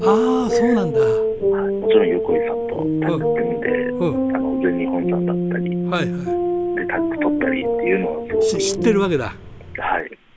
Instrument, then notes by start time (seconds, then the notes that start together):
tuba
0.00 A3
0.48 A#3
0.91 A3
1.40 G3
1.82 A3
2.29 A#3
2.75 D#3
3.20 A#3
3.65 B3
4.11 C4
5.01 F3
6.25 F4
6.95 E4
7.16 D4
7.40 C4
7.61 A#3
8.30 A3
8.53 G3
8.77 F3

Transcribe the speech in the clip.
ああ、そうなんだ。はい、もちろん横井さんとタッグ組んで、うん、あの全日本さんだったり、はいはい、でタッグ取ったりっていうのはすごく。知ってるわけだ。はい。